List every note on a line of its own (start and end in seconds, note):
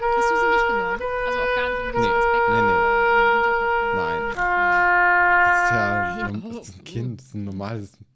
0.00 0.97 A#4
0.99 1.94 B4
1.94 4.35 A#4
4.35 6.28 F4